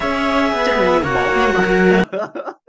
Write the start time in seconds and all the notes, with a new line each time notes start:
0.00 C#4 G#4 C#5 E5
0.51 B3 B4
1.02 A#3 F#4 C#5 F#5
1.54 F#3 A#4